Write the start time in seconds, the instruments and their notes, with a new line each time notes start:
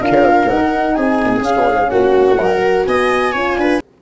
0.00 tuba D4, horn F4, viola A#4, flute F5
0.47 horn D#4, tuba D#4, flute F#5
0.95 tuba C4, viola G#4, flute G#5
1.41 tuba C#4, horn C#4, flute F5
1.89 tuba A#3, viola F#4, flute F#5
2.38 tuba F#3, horn F#4, viola A#4
2.85 tuba B3, viola D#5, flute G#5
3.32 tuba C#4, horn F4, viola C#5
3.57 tuba D4, viola B4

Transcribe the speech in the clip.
character in the story of David and Goliath?